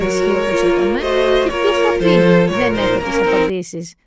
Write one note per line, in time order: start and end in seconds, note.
0.00 0.23 F#3
0.00 0.49 F#4
0.00 0.99 A#4
0.00 0.99 C#5
0.25 0.49 G#3
0.49 0.98 A#3
0.49 1.00 F4
0.98 1.48 A3
0.98 1.50 F#4
0.98 1.50 C5
0.98 1.48 D#5
1.48 1.99 A#3
1.48 2.75 F4
1.48 2.00 A#4
1.48 1.98 C#5
1.99 2.49 F3
1.99 2.50 A4
1.99 2.47 C5
2.47 3.00 A#2
2.47 3.50 A#4
2.47 2.72 C#5
2.74 3.00 D#4
2.74 2.99 C5
3.00 3.25 A#3
3.00 3.25 C#4
3.00 3.50 A#4
3.25 3.50 C4
3.25 3.50 D#4